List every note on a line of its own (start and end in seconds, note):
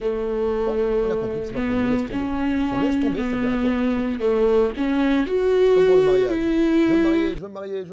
0.00 1.55 A3
1.55 2.08 B3
2.11 3.16 C#4
3.16 4.20 B3
4.20 4.72 A3
4.76 5.26 C#4
5.26 6.29 F#4
6.29 7.34 E4